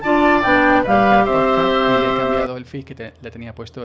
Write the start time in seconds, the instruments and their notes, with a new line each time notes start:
0.00 bassoon D4, clarinet F4, oboe D5, flute A5
0.42 bassoon B3, clarinet D4, flute G5
0.83 bassoon G3, clarinet G4, oboe B4, flute F5
1.25 bassoon C4, oboe C5, flute E5